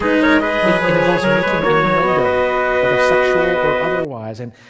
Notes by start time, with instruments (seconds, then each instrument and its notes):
0.00 bassoon G#3, cello D#4, trumpet G#4, clarinet B4
0.22 trumpet A#4, clarinet C#5
0.39 cello G#4, trumpet B4, clarinet D#5
0.62 bassoon F#3
0.80 bassoon F3, clarinet C#5
1.21 bassoon F#3, trumpet A#4
1.41 bassoon G#3, trumpet B4
1.62 bassoon A#3, cello F#4, trumpet C#5
1.82 bassoon F#3
2.00 bassoon B3, clarinet D#5
2.23 trumpet B4